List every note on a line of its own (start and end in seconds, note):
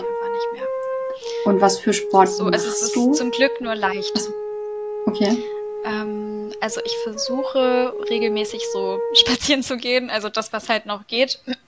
0.00 0.58 A#4
0.58 1.18 C5
1.21 1.82 A#4
1.83 3.03 G#4
3.03 3.61 A#4
3.61 6.64 G#4
6.67 7.12 A#4
7.13 7.25 C#5
7.25 7.55 C5
7.59 7.89 A#4
7.89 8.48 G#4
8.48 9.39 A#4